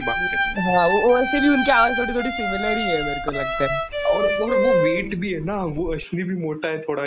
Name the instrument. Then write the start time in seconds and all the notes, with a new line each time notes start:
violin
0.00 G5
0.55 A5
1.08 G5
2.17 F5
3.32 E5
3.92 D5
4.47 C5